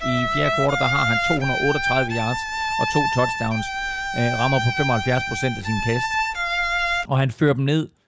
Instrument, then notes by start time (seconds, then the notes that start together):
violin
0.00 E5
0.68 F5
1.40 G5
2.09 A5
3.50 G5
5.64 A5
6.34 F5